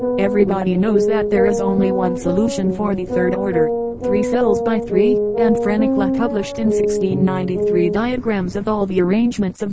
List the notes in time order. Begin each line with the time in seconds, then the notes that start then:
0.00 B3
0.45 F#3
0.86 G#3
1.34 A#3
1.76 B3
2.23 C#4
2.62 F#3
3.09 B3
3.52 A#3
4.01 B3
4.43 A#3
4.89 G#3
5.34 A#3
5.76 C4
6.21 C#4
6.64 G#3
7.10 C#3
7.54 G#3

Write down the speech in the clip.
Everybody knows that there is only one solution for the third order. Three cells by three, and Frénicle published in 1693 diagrams of all the arrangements of